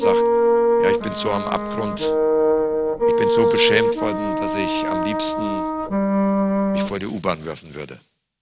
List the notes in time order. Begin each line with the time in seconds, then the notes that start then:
0.00 A#3
0.99 G#3
1.98 D#3
2.98 A#3
3.94 D#4
5.89 G3